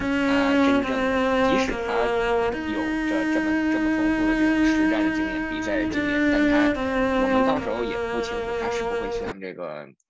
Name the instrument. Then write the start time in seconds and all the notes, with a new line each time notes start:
cello
0.00 C#4
0.83 C4
1.69 A#3
2.52 D#4
5.93 D4
6.75 C4
7.57 A#3